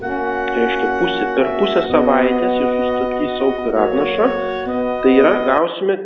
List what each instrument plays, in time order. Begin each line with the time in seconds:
0.00 tuba A#3, saxophone C#4, flute F#4, clarinet F#5
1.40 clarinet E5
1.88 saxophone B3, tuba B3, clarinet D#5
3.72 saxophone F#3, tuba A#3, clarinet C#5
4.65 tuba B3, saxophone B3, clarinet D#5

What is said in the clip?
reiškia pusė, per pusę savaitės jis sustabdys auką ir atnašą, tai yra gausime